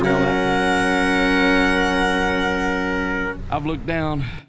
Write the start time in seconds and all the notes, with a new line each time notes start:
0.00 F#3 C#4 A#4 F#5